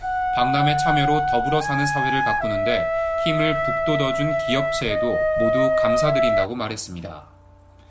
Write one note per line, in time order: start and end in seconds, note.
0.00 1.60 F#5
1.60 2.40 G#5
2.40 4.83 E5
4.85 6.04 D#5
6.04 6.45 E5